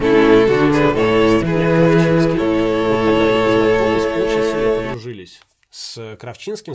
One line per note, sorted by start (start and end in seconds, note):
0.00 0.47 A3
0.00 0.46 C#4
0.00 0.47 E4
0.00 0.71 A4
0.47 0.94 D3
0.47 0.97 D4
0.47 0.70 F#4
0.71 0.93 G#4
0.71 0.96 B4
0.93 1.40 A2
0.93 4.94 E4
0.93 1.40 A4
0.93 1.44 C#5
1.40 2.35 E3
1.40 2.37 G#4
1.40 2.37 B4
2.37 4.02 A2
2.37 4.94 A4
2.37 4.94 C#5
4.02 4.94 A3